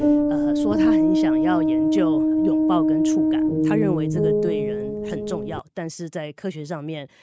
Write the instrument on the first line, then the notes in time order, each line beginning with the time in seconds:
tuba
0.00 D4
0.70 D#4
3.48 D#3
4.14 G#3